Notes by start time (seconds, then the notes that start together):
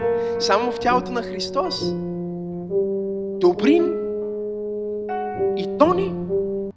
0.00 A#3
0.88 F#3
1.80 F3
2.69 G3
3.55 G#3
5.37 G3
5.84 F3
6.27 G3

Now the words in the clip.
Само в тялото на Христос Добрин и Тони